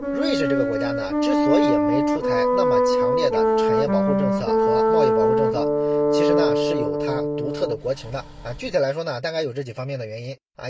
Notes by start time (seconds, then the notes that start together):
0.00 C#4
1.09 D4
2.20 B3
3.29 A3
3.85 G3
4.45 A3
5.53 D3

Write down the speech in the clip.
瑞士这个国家呢，之所以没出台那么强烈的产业保护政策和贸易保护政策，其实呢是有它独特的国情的啊。具体来说呢，大概有这几方面的原因啊。